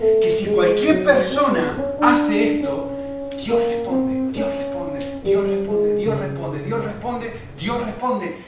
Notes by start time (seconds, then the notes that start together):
0.00 A3
0.45 G#3
0.90 F#3
1.30 C#4
1.50 B3
1.76 C#4
1.97 D4
2.60 C#4
3.49 A#3
3.89 C4
4.36 C#4
5.25 G3
5.67 G#3
6.05 C#3